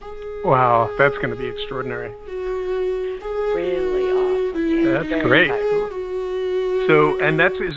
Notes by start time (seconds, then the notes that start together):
0.01 G#4
2.27 F#4
3.20 G#4
3.63 F#4
4.54 E4
5.01 D#4
5.45 G#4
5.90 F#4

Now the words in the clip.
Wow, that's going to be extraordinary. Really awesome. Yeah. That's great. excited. So, and that's is